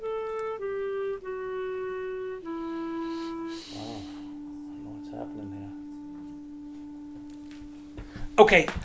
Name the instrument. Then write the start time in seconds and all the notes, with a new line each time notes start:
clarinet
0.00 A4
0.58 G4
1.21 F#4
2.41 E4
3.61 D4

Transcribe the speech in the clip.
Wow, I don't know what's happening here. Okay,